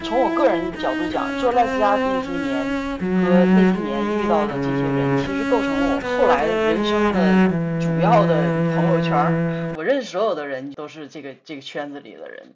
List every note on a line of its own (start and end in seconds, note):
0.00 0.73 E4
0.75 1.12 D#4
1.14 1.51 C#4
1.51 2.24 C4
2.24 2.99 C#4
3.00 3.74 F#3
3.74 4.49 G#3
4.50 5.25 C#3
5.26 6.01 C#4
6.01 6.39 B3
6.39 6.76 A3
6.76 7.14 G#3
7.14 7.50 F#3
7.50 9.75 E3